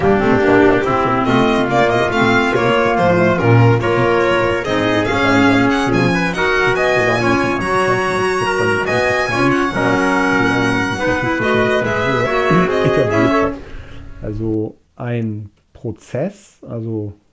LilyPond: <<
  \new Staff \with { instrumentName = "violin" } { \time 4/4 \tempo 4 = 142 g'2. dis''4 | d''8 dis''8 f''4 cis''4 c''4 | ais'4 cis''2 dis''4 | f''4. fis''8 gis''4 fis''4 |
gis''2 ais''2~ | ais''4 gis''4. fis''4.~ | fis''2. dis''4 | e''2 dis''4 e''4 | }
  \new Staff \with { instrumentName = "trumpet" } { \time 4/4 d'2 e'4 f'4~ | f'1~ | f'4 ais'2 gis'4~ | gis'2~ gis'8 b'8 ais'4 |
dis''4 cis''2. | ais'4 dis''4 cis''4 ais'4~ | ais'2 b'2~ | b'4 cis''4 gis'4. cis''8 | }
  \new Staff \with { instrumentName = "clarinet" } { \time 4/4 ais8 c'8 d'4 c'2 | ais4 c'4 ais4. a8 | cis'4 f'2 dis'4 | cis'2. fis'4~ |
fis'4 f'4 fis'2~ | fis'2 f'4 cis'4~ | cis'2 dis'8 e'8 fis'4 | gis'4 fis'2 e'8 a'8 | }
  \new Staff \with { instrumentName = "double bass" } { \time 4/4 g8 a8 ais4 c'4 a4 | ais4 a4 ais4 f4 | ais,4 ais2 c'4 | cis'2 f4 dis'4 |
b4 cis'4 fis2~ | fis4 b4 cis'4 fis4~ | fis2 b4 a4 | gis4 ais4 c'4 cis'4 | }
>>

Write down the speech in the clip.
und das war gleichzeitig der Grund für ihn, alle Oppositionsparteien verbieten zu lassen. Also wir waren dann schon bis zur Wahl 1928 im Endeffekt bei einem Einparteienstaat, der die faschistische Diktatur etabliert hat. Also ein Prozess, also